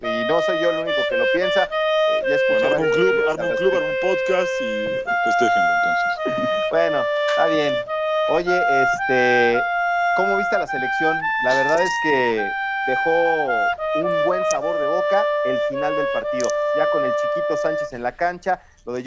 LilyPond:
\new Staff \with { instrumentName = "clarinet" } { \time 4/4 \tempo 4 = 107 dis''4. d''8 c''8 d''8 dis''4 | c''4 ais'4 c''2~ | c''4 f''2 dis''4 | d''2 dis''4 f''4 |
g''4 f''2 g''4 | a''4 ais''4 g''2 | f''8 dis''8 d''8 dis''8 d''2 | cis''4 d''2. | }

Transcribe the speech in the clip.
Y no soy yo el único que lo piensa. Eh, ya bueno, arma un club, arma un club, arma un podcast y festéjenlo entonces. bueno, está bien. Oye, este, ¿cómo viste la selección? La verdad es que dejó un buen sabor de boca el final del partido. Ya con el chiquito Sánchez en la cancha, lo de